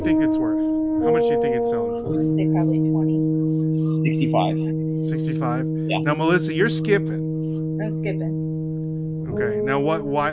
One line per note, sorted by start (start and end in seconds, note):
0.00 1.01 D#4
1.01 2.04 A#3
2.06 9.30 D#3
9.31 10.30 G#3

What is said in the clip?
think it's worth? How much do you think it's selling for i would say probably 20. 65 Sixty five. Yeah. Now Melissa, you're skipping. I'm skipping. Okay. Now what? Why?